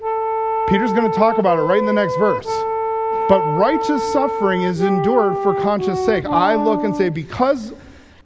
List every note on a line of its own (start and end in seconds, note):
0.00 1.43 A4
1.43 2.41 B4
2.43 4.74 A4
4.74 5.72 G4
5.74 6.22 F#4
6.22 7.20 D4